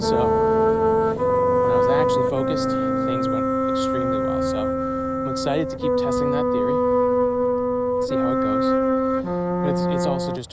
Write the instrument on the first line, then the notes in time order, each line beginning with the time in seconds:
bassoon
0.00 A3
1.15 B3
2.33 C4
5.78 B3
8.07 C4
9.23 F3